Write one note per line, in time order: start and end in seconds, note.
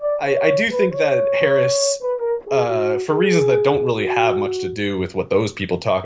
0.00 0.22 D5
0.23 0.67 C#5
0.70 0.91 B4
0.91 1.99 C#5
2.00 2.19 B4
2.19 2.41 A#4
2.46 2.66 G#4
2.66 3.08 F#4
3.08 3.95 G#4
3.95 4.82 F#4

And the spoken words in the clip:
I, I do think that Harris uh, for reasons that don't really have much to do with what those people talk